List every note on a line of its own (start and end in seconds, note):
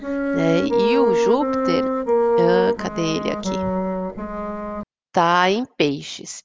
0.00 0.69 C#4
0.69 1.38 A#3
1.38 2.05 C4
2.05 2.74 A#3
2.77 3.43 G#3
3.43 4.12 F#3
4.16 4.83 G#3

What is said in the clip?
né, e o Júpiter, hã, cadê ele aqui? Tá em Peixes.